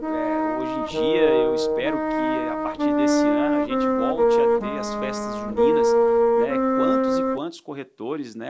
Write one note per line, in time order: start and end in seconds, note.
0.00 0.91 D#4
0.91 1.83 D#3
1.83 2.75 D#4
2.77 3.68 D4
3.68 4.14 C4
4.16 4.59 A#3
4.59 5.52 G#3
5.56 6.47 A#3
6.47 7.38 C4